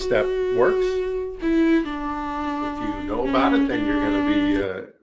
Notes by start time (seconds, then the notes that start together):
0.00 F#4
1.41 E4
1.84 D4
3.23 C#4
3.71 D4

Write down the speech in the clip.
step works. If you know about it, then you're going to be uh,